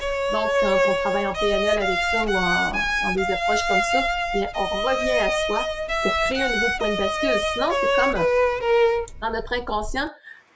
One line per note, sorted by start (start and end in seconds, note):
0.00 1.34 C#5
1.34 1.79 D#5
1.80 2.26 F5
2.27 2.73 F#5
2.73 3.17 G#5
3.17 4.53 F5
4.53 5.88 D#5
5.88 6.33 E5
6.35 6.79 F#5
6.79 7.69 D#5
7.69 8.14 C#5
8.15 8.60 B4
8.60 9.05 A#4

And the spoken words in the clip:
Donc, quand on travaille en PNL avec ça ou en, des approches comme ça, bien, on revient à soi pour créer un nouveau point de bascule. Sinon, c'est comme dans notre inconscient,